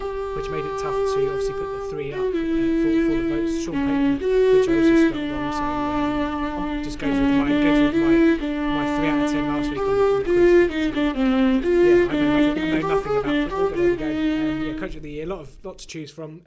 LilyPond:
\new Staff \with { instrumentName = "viola" } { \time 4/4 \tempo 4 = 129 g'1~ | g'8 fis'8 e'2. | cis'4 fis'4 e'4 d'4~ | d'2. cis'4 |
d'4 e'4 d'2~ | d'4 g'4 f'4 dis'8 d'8 | c'4 f'4 d'4 dis'8 g'8 | gis'8 d'8 g'8 f'8 dis'2 | }